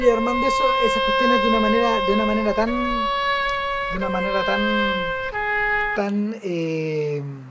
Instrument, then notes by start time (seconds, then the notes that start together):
oboe
0.00 C5
2.65 C#5
3.99 C5
5.32 G#4